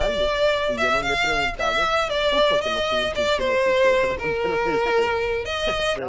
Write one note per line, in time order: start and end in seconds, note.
0.00 0.77 D5
0.77 1.02 E5
1.02 1.54 F5
1.59 2.09 E5
2.09 2.61 D5
2.61 3.13 D#5
3.15 3.39 D5
3.39 4.17 C5
4.19 5.45 A#4
5.45 5.97 D#5